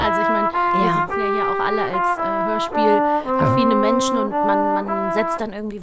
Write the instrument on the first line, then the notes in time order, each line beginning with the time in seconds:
trombone
0.00 E4
0.53 F4
1.10 G4
1.92 F4
2.17 E4
2.72 D4
3.24 C4
4.30 D4
4.87 E4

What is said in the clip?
Also ich meine, wir Ja. sitzen ja hier auch alle als äh, Hörspiel-affine Menschen und man, man setzt dann irgendwie